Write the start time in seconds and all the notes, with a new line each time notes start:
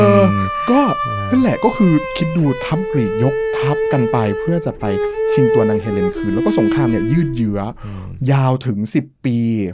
0.00 D5
1.36 C5
2.44 B4
2.71 A4
4.80 G#4
5.13 A4
5.83 G#4
6.15 E4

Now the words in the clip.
ออมก็นั่นแหละก็คือคิดดูทัพกรีกยกทัพกันไปเพื่อจะไปชิงตัวนางเฮเลนคืน แล้วก็สงครามเนี่ยยืดเยื้อ อยาวถึง 10 ปี